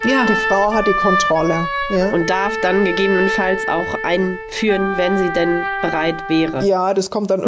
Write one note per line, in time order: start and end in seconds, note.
0.00 0.67 A4
0.70 1.34 D5
1.34 1.99 C#5
1.99 4.65 A4
4.67 6.66 G4